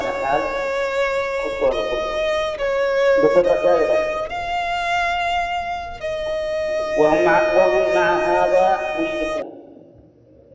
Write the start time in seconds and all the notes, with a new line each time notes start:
0.00 C#5
1.71 D#5
2.58 C#5
3.44 D#5
4.29 F5
6.00 D#5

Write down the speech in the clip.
الأفعال. حطوها بالقدرة. بقدرة أيضا. وهم مع وهم مع هذا مشركون.